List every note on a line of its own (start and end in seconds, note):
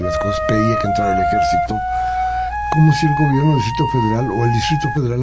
0.00 0.83 D#5
0.83 1.67 F5
1.67 2.50 F#5
2.50 3.32 G#5
3.32 4.15 A#5
4.17 4.97 G#5